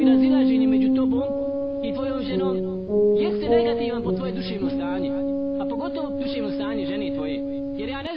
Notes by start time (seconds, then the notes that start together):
0.00 C4
1.15 C#4
2.30 F#3
2.87 G#3
3.46 A#3
4.05 F#3
4.61 C#4